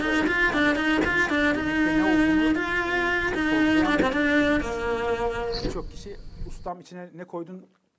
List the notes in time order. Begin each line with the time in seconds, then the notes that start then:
0.00 D#4
0.27 F4
0.53 D4
0.75 D#4
1.05 F4
1.29 D4
1.54 D#4
2.55 F4
3.34 D#4
3.85 D4
4.01 C4
4.12 D4
4.60 A#3